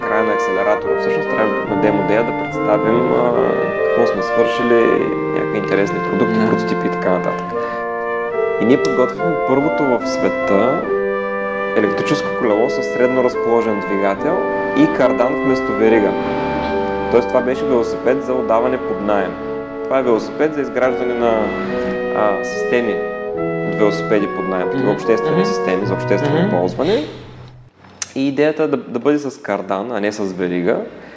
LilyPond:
<<
  \new Staff \with { instrumentName = "trumpet" } { \time 4/4 \tempo 4 = 72 d''4 dis''4 f''2 | dis''4 d''4 c''2~ | c''4 d''4 e''4 f''4 | e''4 d''2 e''4 |
c''4 d''4 e''4 g''4~ | g''4 e''2.~ | e''4 fis''8 e''8 dis''2 | e''4 cis''8 b'8 cis''4 b'4 | }
  \new Staff \with { instrumentName = "horn" } { \time 4/4 ais'2. a'4 | ais'8 c''8 d''8 ais'4. a'4~ | a'4 ais'2 c''8 d''8 | c''4 b'2. |
a'4 g'2. | b'4 a'2.~ | a'4 fis'2 gis'4~ | gis'4 fis'2. | }
  \new Staff \with { instrumentName = "trombone" } { \time 4/4 f'4 ais8 c'8 d'4 c'4 | g'4 f'4 g'4 f'4~ | f'2 g'4 f'8 d'8 | e'8 f'8 g'2 e'4~ |
e'4 d'4 c'4 d'4~ | d'4 cis'2.~ | cis'2 b2~ | b4. ais16 gis16 ais4 dis'4 | }
  \new Staff \with { instrumentName = "tuba" } { \time 4/4 ais4 g4 d4 dis8 f8 | g8 a8 ais4 dis4 f4~ | f4 ais4 a8 g8 a8 b8 | c'4 g2 gis4 |
a4 b4 c'4 b4 | g4 a2.~ | a4 ais4 b4 gis4 | e4 fis2 b,4 | }
>>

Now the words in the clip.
края на акселератора. Всъщност трябва на демо дея да представим а, какво сме свършили, някакви интересни продукти, yeah. прототипи и така нататък. И ние подготвихме първото в света електрическо колело с средно разположен двигател и кардан вместо верига. Тоест това беше велосипед за отдаване под найем. Това е велосипед за изграждане на а, системи от велосипеди под найем, такива mm-hmm. обществени mm-hmm. системи за обществено mm-hmm. ползване. И идеята да, да бъде с кардан, а не с верига,